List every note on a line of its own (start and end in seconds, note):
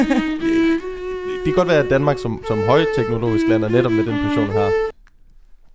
0.00 0.39 D#4
0.40 0.79 E4
0.79 2.42 F#4
2.42 3.24 A4
3.26 3.67 E4
3.68 3.87 F4
3.87 4.08 E4
4.09 4.50 D4
4.50 4.90 A4